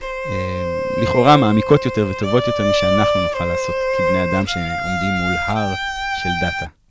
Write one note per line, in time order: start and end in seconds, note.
0.01 2.23 C5
2.23 3.33 D5
3.33 4.44 C5
4.46 5.55 F5
5.55 6.66 G5